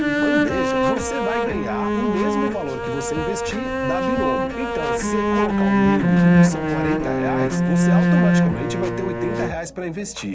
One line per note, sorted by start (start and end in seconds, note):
0.00 0.48 D4
0.48 0.97 C4
0.97 1.47 A#3
1.52 2.52 G#3
2.52 3.52 A#3
3.53 4.50 C4
4.50 5.00 A#3
5.01 5.50 G#3
5.50 6.00 G3
6.02 6.51 F3
6.51 7.00 D#3
7.00 7.50 C3
7.50 8.50 F3
8.51 9.50 A#2